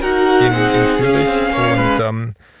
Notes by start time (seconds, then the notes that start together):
0.00 D#4 F#4 A#4 F#5
0.51 C4 D#4 G#4
0.99 C#4 F5
1.26 C4
1.49 A#3 C#5
1.75 G#3 B4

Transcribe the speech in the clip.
in, in Zürich und ähm,